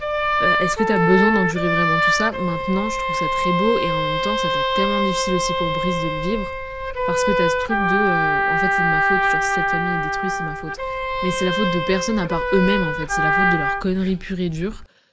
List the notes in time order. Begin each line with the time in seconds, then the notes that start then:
0.00 D5
0.77 A4
1.55 D5
2.32 C5
6.94 B4
7.68 G4
10.77 C5
12.29 B4
13.08 G4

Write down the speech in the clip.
Est-ce que tu as besoin d'endurer vraiment tout ça? Maintenant, je trouve ça très beau et en même temps, ça doit être tellement difficile aussi pour Brice de le vivre parce que tu as ce truc de en fait, c'est de ma faute, genre si cette famille est détruite, c'est ma faute. Mais c'est la faute de personne à part eux-mêmes en fait, c'est la faute de leur connerie pure et dure